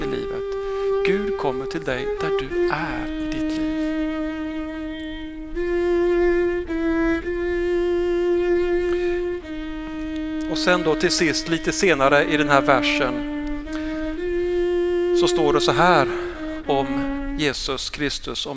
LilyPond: \new Staff \with { instrumentName = "viola" } { \time 4/4 \tempo 4 = 110 g'2.~ g'8 gis'8 | g'8 f'8 dis'2.~ | dis'2~ dis'16 f'4.~ f'16~ | f'16 e'4 f'2~ f'8.~ |
f'4~ f'16 dis'2~ dis'8.~ | dis'2 d'2~ | d'4 dis'4 f'2~ | f'2 dis'8 cis'4. | }